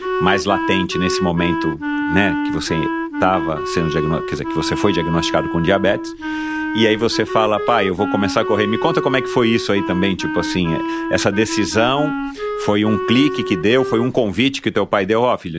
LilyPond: \new Staff \with { instrumentName = "clarinet" } { \time 4/4 \tempo 4 = 136 fis'4 e'4 fis'4 e'4 | d'2 e'4 d'8 e'8 | fis'2 e'2~ | e'2 dis'2 |
e'8 fis'8 gis'4 cis'4 fis'4~ | fis'2 e'4 dis'4 | e'4. dis'8 e'8 dis'8 cis'4 | gis'4 fis'2 g'4 | }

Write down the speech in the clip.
mais latente nesse momento né, que você estava sendo diagnosticado, quer dizer, que você foi diagnosticado com diabetes, e aí você fala, pai, eu vou começar a correr. Me conta como é que foi isso aí também, tipo assim, é, essa decisão foi um clique que deu, foi um convite que teu pai deu, ó oh, filho,